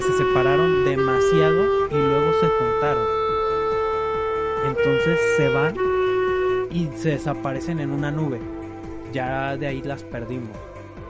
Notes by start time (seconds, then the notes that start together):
0.00 F#4
0.94 G4
1.90 A4
4.75 A#4
5.75 F#4
6.66 E4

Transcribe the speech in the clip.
se separaron demasiado y luego se juntaron. Entonces se van y se desaparecen en una nube. Ya de ahí las perdimos.